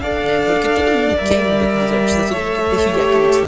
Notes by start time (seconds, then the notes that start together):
0.00 D4 A4 D5 F5
1.16 G3 A#4 E5
2.30 A3 A4 C#5
2.91 G4